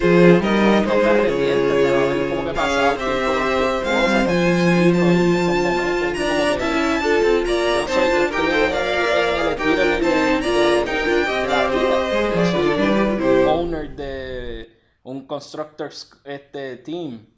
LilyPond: <<
  \new Staff \with { instrumentName = "violin" } { \time 4/4 \tempo 4 = 141 c''4 dis''4 c''4 cis''4~ | cis''2 f''4 e''4~ | e''4 f''4 gis''4. a''8~ | a''2~ a''8 ais''4 a''8~ |
a''4. ais''4 a''4 g''8~ | g''8 f''2 g''4 a''8~ | a''8 ais''4 g''4. f''8 dis''8~ | dis''4 d''2 c''4 | }
  \new Staff \with { instrumentName = "violin" } { \time 4/4 gis'4 ais'4 gis'2~ | gis'2 cis''4 c''4~ | c''1~ | c''2~ c''8 d''4 e''8~ |
e''8 a'4 d''4 c''4 ais'8 | c''8 d''2 ais'4 c''8~ | c''8 d''4 ais'4 dis''8 d''8 c''8~ | c''4. b'16 a'16 b'4 g'4 | }
  \new Staff \with { instrumentName = "viola" } { \time 4/4 f'4 dis'2 f'4~ | f'2 gis'4 g'4~ | g'4 c'4 f'2~ | f'2.~ f'8 e'8~ |
e'8 f'2 dis'8 f'8 g'8 | a'8 ais'4. gis'8 g'8 f'8 dis'8~ | dis'8 f'4 dis'8 f'8 g'4.~ | g'8 gis'4 f'8 d'8 g'16 f'16 e'4 | }
  \new Staff \with { instrumentName = "cello" } { \time 4/4 f4 g4 gis4 cis4~ | cis2 cis'4 c'4~ | c'4 gis8 g8 f2~ | f4. f'4 d'4 cis'8~ |
cis'8 d'8 c'8 ais4 c'8 d'8 dis'8~ | dis'8 ais2 dis'8 d'8 c'8~ | c'8 ais4 dis'8 d'8 c'4.~ | c'8 gis8 f8 d8 g4 c4 | }
>>